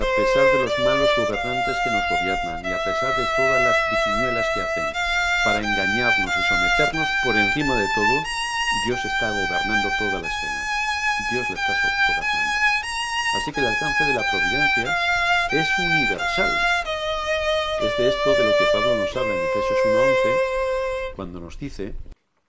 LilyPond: \new Staff \with { instrumentName = "violin" } { \time 4/4 \tempo 4 = 91 c''4 d''4 f''2 | e''2.~ e''8 f''8~ | f''8 g''4 f''4 g''4 a''8~ | a''8 ais''4 g''2 gis''8~ |
gis''4. g''4 gis''4 ais''8~ | ais''8 gis''4 g''4 f''4 g''8~ | g''8 f''4 dis''4. d''4~ | d''4 c''2. | }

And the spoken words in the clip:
a pesar de los malos gobernantes que nos gobiernan y a pesar de todas las triquiñuelas que hacen para engañarnos y someternos, por encima de todo, Dios está gobernando toda la escena. Dios la está gobernando. Así que el alcance de la providencia es universal. Es de esto de lo que Pablo nos habla en Efesios 1.11, cuando nos dice